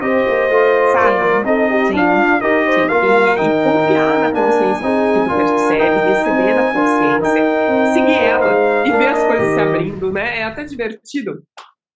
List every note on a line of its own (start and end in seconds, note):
0.00 0.24 C4
0.00 0.49 G4
0.00 1.20 C5
0.00 0.95 D#5
0.27 0.49 A#3
0.49 0.97 A3
0.49 1.44 F4
0.95 1.43 A#3
0.95 1.43 D5
1.20 1.44 A#4
1.43 1.91 C4
1.43 1.92 D#4
1.43 1.69 A4
1.43 1.93 D#5
1.69 1.93 G4
1.92 2.40 D4
1.92 2.41 D4
1.92 2.41 F4
1.92 2.40 F5
2.40 2.90 D#4
2.40 2.89 G4
2.40 2.65 A#4
2.40 2.88 D#5
2.65 2.88 C5
2.88 3.39 A#3
2.88 3.36 F4
2.88 4.80 A#4
2.88 3.36 F5
3.36 3.84 D#3
3.36 4.32 D#4
3.36 4.32 G5
3.84 4.31 D#4
4.31 4.79 A#3
4.31 4.81 D4
4.31 5.78 G#5
4.82 5.30 C4
4.82 5.28 D#4
4.82 5.28 G#4
5.28 5.78 D4
5.28 5.76 F4
5.28 6.24 A#4
5.78 6.74 D#4
5.78 6.29 D#4
5.78 6.24 G5
6.24 6.72 C4
6.24 6.74 C5
6.24 7.20 G#5
6.72 7.20 D4
6.72 7.20 F4
6.72 7.93 A#4
7.20 8.88 D#4
7.20 7.67 D#4
7.20 8.40 G5
7.67 8.15 C4
7.93 8.89 C5
8.19 8.43 A#3
8.40 8.89 G#3
8.40 9.12 F5
8.89 9.37 A#3
8.89 9.38 D4
8.89 9.85 A#4
9.12 9.84 D#5
9.38 9.86 D#3
9.38 9.86 G4